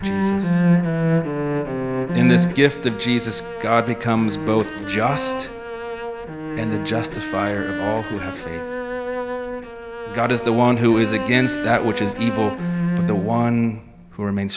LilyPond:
\new Staff \with { instrumentName = "cello" } { \time 4/4 \tempo 4 = 143 g4 f4 e4 d4 | c4 f4 ais2~ | ais2 dis4 dis'8 d'8 | c'4 ais2 dis4~ |
dis4 dis'4 d'4 dis'8 cis'8 | b2. ais4~ | ais2 c'4 d'4 | b4 c'4 f2 | }